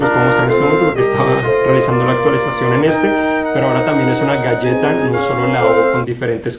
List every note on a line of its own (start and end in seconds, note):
0.00 0.45 A#3
0.00 0.48 D4
0.00 0.96 F4
0.00 0.48 A#4
0.47 0.94 A3
0.47 0.96 C4
0.47 0.95 F5
0.94 1.41 G3
0.94 1.42 G4
0.94 1.44 A#4
0.94 1.90 D#5
1.42 1.89 A3
1.42 2.85 F4
1.42 1.91 C5
1.89 2.84 A#3
1.89 4.64 A#4
1.89 2.86 D5
2.86 5.12 D#4
2.86 4.18 D#4
2.86 3.44 G5
3.44 4.63 F#5
4.18 4.65 C#4
4.63 5.13 C4
4.63 5.36 G#4
4.63 5.11 G#5
5.12 5.59 C#4
5.12 5.57 C#4
5.12 6.04 F5
5.39 5.58 A#4
5.57 6.04 A3
5.57 6.04 C4
5.57 6.04 C5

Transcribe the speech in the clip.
los puedo mostrar en este momento porque estaba realizando la actualización en este. Pero ahora también es una galleta, no solo la O con diferentes